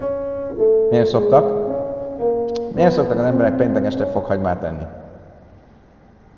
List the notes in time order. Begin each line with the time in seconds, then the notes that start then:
0.00 C#4
0.58 A3
1.12 G#3
1.67 C#4
2.19 A#3
2.75 B3
3.28 C4
3.97 C#4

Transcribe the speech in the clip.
Miért szoktak? Miért szoktak az emberek péntek este fokhagymát enni?